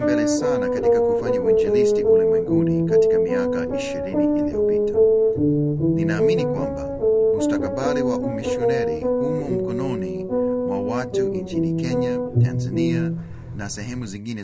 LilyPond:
\new Staff \with { instrumentName = "tuba" } { \time 4/4 \tempo 4 = 146 d'4 b4 ais4 b8 a8 | gis4 a4 e4 a4 | b4 cis'4 d'4 gis4 | a4 d4 e4 a8 b8 |
cis'4 a4 d'8 cis'8 b4 | cis'8 b8 ais4 b4 fis4~ | fis4 b2 g8 fis8 | e4 b4 b,4 e4 | }